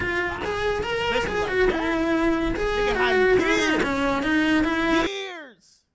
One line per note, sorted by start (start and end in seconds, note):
0.00 0.41 F4
0.44 0.83 G#4
0.83 1.25 A#4
1.27 1.48 G#4
1.48 1.69 F#4
1.70 2.54 E4
2.56 2.95 G#4
2.95 3.37 F#4
3.39 3.59 E4
3.59 3.80 D#4
3.82 4.22 C#4
4.22 4.64 D#4
4.64 5.06 E4